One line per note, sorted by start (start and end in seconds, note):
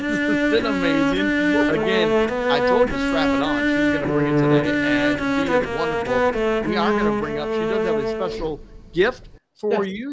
0.00 0.58 D4
0.61 1.16 C#4
1.16 1.73 D4
1.73 2.28 A3
2.28 2.86 B3
2.90 3.44 C#4
3.44 4.01 D4
4.06 4.64 D3
4.64 5.18 D4
5.18 5.47 C#4
5.47 5.61 B3
5.64 6.06 A#3
6.06 6.33 B3
6.33 6.62 A3
6.66 7.23 G#3
7.23 8.38 A3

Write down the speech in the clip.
This has been amazing. Again, I told you strap it on. She was going to bring it today, and Dee is wonderful. We are going to bring up. She does have a special gift for you.